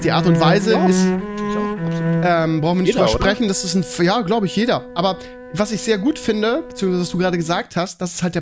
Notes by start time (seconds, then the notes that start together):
0.00 E3
0.61 F#3
1.18 G#3
1.76 E3
2.35 B3